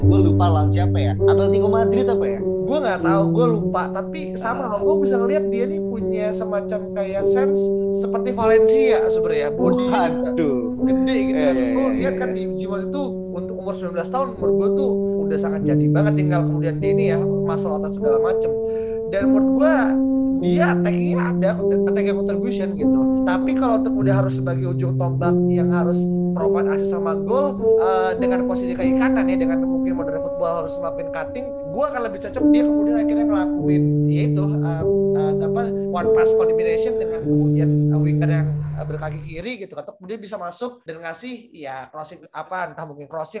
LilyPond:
\new Staff \with { instrumentName = "tuba" } { \time 4/4 \tempo 4 = 50 g,4 g4 fis8 e8 fis4 | g4 fis4 g4 a4 | b4 c'4 fis2 | g4 d4 g4 a4 |
c'4 f4 g4 c'4 | c4 f4 g4 a8 b8 | c'4 cis'2 d'4 | d4 g4 a4 d4 | }